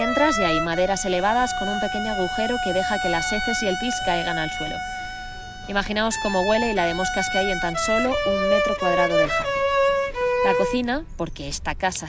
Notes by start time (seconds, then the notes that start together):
0.00 E5
0.71 F#5
6.09 A5
6.75 F#5
7.74 E5
8.11 D5
8.78 C#5
9.10 D5
9.28 E5
9.44 C#5
10.14 B4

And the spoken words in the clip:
entras y hay maderas elevadas con un pequeño agujero que deja que las heces y el pis caigan al suelo. Imaginaos cómo huele y la de moscas que hay en tan solo un metro cuadrado del jardín. La cocina, porque esta casa